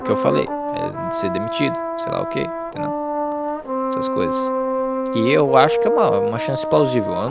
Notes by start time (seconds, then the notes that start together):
0.00 C4
0.47 D4
0.93 E4
2.74 D4
3.64 C4
5.44 A#3
6.34 D#4